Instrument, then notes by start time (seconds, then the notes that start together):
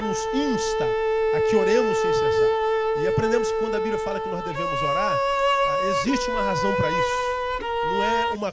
violin
0.00 A4
4.54 C#5
6.08 B4
7.60 A#4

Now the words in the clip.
nos insta a que oremos sem cessar. E aprendemos que quando a Bíblia fala que nós devemos orar, ah, existe uma razão para isso. Não é uma